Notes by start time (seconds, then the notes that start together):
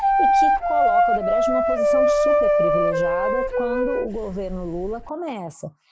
0.00 G5
0.60 F5
1.18 E5
1.76 D5
2.91 C5
3.51 B4